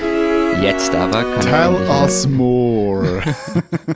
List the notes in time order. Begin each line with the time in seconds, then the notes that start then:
0.00 C#4 E4 G#4 E5
0.57 A#3 C#4 F#4
1.15 B3 D#5
1.70 F#3 A#3 C#5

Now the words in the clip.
Jetzt aber kann Tell ich us more.